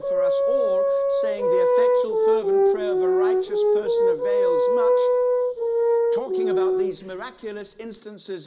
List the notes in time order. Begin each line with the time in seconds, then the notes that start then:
0.00 C#5
1.38 B4
2.08 A4
2.42 G4
2.76 F#4
3.47 G#4
3.84 A#4
4.18 B4
5.56 A#4
6.26 F#4